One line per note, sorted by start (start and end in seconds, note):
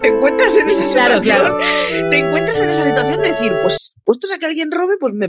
0.00 0.63 A3
0.00 0.63 C4
0.00 1.29 E4
0.00 1.25 A4
0.63 1.25 G3
0.63 1.25 C#4
1.25 1.88 F#3
1.25 1.88 D4
1.25 1.91 A4
1.25 1.88 D5
1.88 2.51 E3
1.88 2.51 G4
1.88 2.18 B4
1.88 2.52 E5
2.18 2.49 C#5
2.51 3.17 D3
2.51 3.46 A4
2.51 3.16 D5
2.51 3.15 F#5
3.16 3.78 A3
3.16 3.78 C#5
3.16 3.78 E5
3.46 3.77 G4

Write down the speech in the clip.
Te encuentras en esa situación, te encuentras en esa situación de decir, pues puestos a que alguien robe, pues me